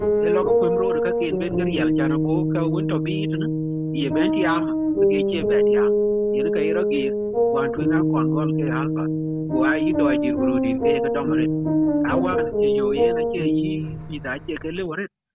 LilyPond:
\new Staff \with { instrumentName = "tuba" } { \time 4/4 \tempo 4 = 139 gis4 ais2 fis8 f8 | dis1~ | dis4. dis'2 g8~ | g8 gis2.~ gis8~ |
gis4 ais4 dis2~ | dis2 dis'4 d'4 | c'4 ais4 dis4 dis'8 d'8 | c'8 ais8 gis4 ais4 dis4 | }